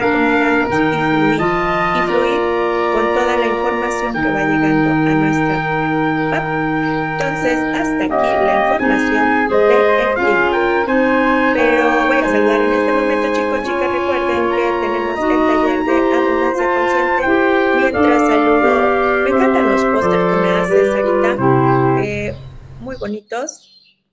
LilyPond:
<<
  \new Staff \with { instrumentName = "trumpet" } { \time 4/4 \tempo 4 = 87 f''4 g''4 a''4 ais''4~ | ais''2 g''2~ | g''2.~ g''8. dis''16~ | dis''8. gis''4 dis''4 f''8 g''8 gis''16~ |
gis''8. g''4 gis''2~ gis''16~ | gis''4 ais''2. | a''4 g''4 f''2 | e''4 d''2 c''4 | }
  \new Staff \with { instrumentName = "flute" } { \time 4/4 ais'2 dis''4 d''4~ | d''2 ais'2~ | ais'2.~ ais'8. g'16~ | g'8. gis'4 c''4 gis'8 ais'8 c''16~ |
c''8. cis''4 c''2 cis''16~ | cis''2 dis''8. cis''16 c''4~ | c''2 d''2 | c''2 b'4 g'4 | }
  \new Staff \with { instrumentName = "clarinet" } { \time 4/4 d'4 dis'4 f'2~ | f'2 dis'2~ | dis'2.~ dis'8. ais16~ | ais8. dis'4 gis'4 f'4 dis'16~ |
dis'2.~ dis'8. f'16~ | f'2 fis'4 g'4 | f'4 g'4 a'4 g'4~ | g'4 a'4 g'8 f'8 e'4 | }
  \new Staff \with { instrumentName = "tuba" } { \time 4/4 ais4 dis4 f4 ais4~ | ais2 dis2~ | dis2~ dis8. dis'4 cis'16~ | cis'8. c'4 gis4 cis'4 c'16~ |
c'8. ais4 gis2 cis'16~ | cis'8. ais4~ ais16 dis'4 e'4 | f'4 e'4 d'4 b4 | c'4 f4 g4 c4 | }
>>